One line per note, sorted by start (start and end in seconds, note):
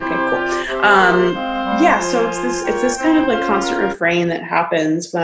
0.00 0.68 C3
0.00 0.32 E4
0.00 0.65 G4
0.00 0.29 C5
0.29 0.65 F4
0.29 0.62 D5
0.66 0.97 C4
0.66 1.32 G4
0.66 2.64 C5
0.66 1.31 E5
0.97 1.30 A#3
1.32 1.63 G#3
1.32 1.97 C4
1.32 1.97 F5
1.63 1.96 G3
1.97 2.63 F3
1.97 2.96 F4
1.97 2.63 G#5
2.63 2.96 A#3
2.63 2.96 C#5
2.63 3.28 G5
2.96 3.29 C4
2.96 3.29 E4
2.96 3.62 C5
3.28 3.95 C#4
3.28 3.95 F4
3.28 3.94 F5
3.62 3.95 A#4